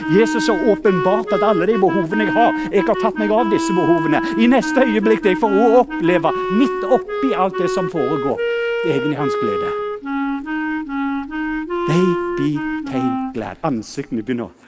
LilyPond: \new Staff \with { instrumentName = "clarinet" } { \time 4/4 \tempo 4 = 144 dis'2 fis'4 gis'4 | fis'8 e'8 dis'4. e'8 fis'8 dis'8 | e'2. dis'4 | e'8 dis'8 cis'4 dis'8 e'8 fis'4~ |
fis'4 gis'4 fis'4 gis'4 | ais'2 gis'2 | cis'4 dis'4 cis'4 dis'4 | f'2 dis'8. cis'16 c'4 | }